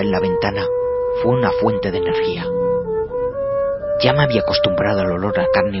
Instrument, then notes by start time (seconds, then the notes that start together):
horn
0.00 A#4
0.49 B4
1.89 A4
2.41 B4
2.84 A4
3.09 B4
3.32 C#5
3.80 D5
5.24 C5